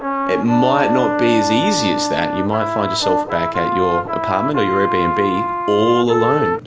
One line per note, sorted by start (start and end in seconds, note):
0.00 0.46 C#4
0.46 2.50 D4
2.52 3.00 E4
3.00 3.26 D4
3.29 3.54 E4
3.54 4.05 F4
4.07 4.54 E4
4.54 6.06 F4
6.08 6.59 A4